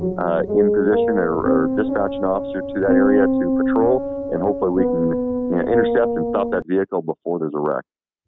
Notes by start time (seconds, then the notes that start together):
0.00 F#3
0.48 G#3
0.91 A#3
1.44 C4
1.88 C#4
2.87 C4
3.80 C#4
4.76 B3
5.69 A#3